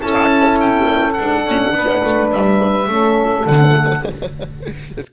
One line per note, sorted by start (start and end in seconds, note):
0.00 1.16 C#4
0.00 1.14 E4
0.00 1.74 A4
0.00 0.58 A5
0.60 1.13 G5
1.13 1.46 D4
1.13 2.88 D4
1.13 2.27 F#5
1.46 1.72 C#4
1.72 2.01 B3
1.72 2.89 B4
2.04 2.32 A3
2.32 2.87 G3
2.32 3.46 E5
2.87 3.45 A3
2.87 3.45 C#4
2.87 4.05 A4
3.45 4.02 D3
3.45 4.03 A3
3.45 4.04 F#5